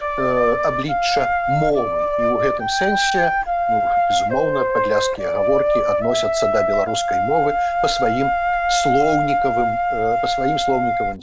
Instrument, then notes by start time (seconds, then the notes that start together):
flute
0.00 D5
0.87 F5
1.73 D5
2.59 G5
3.45 F5
4.29 C5
5.17 D5
6.01 E5
6.86 F5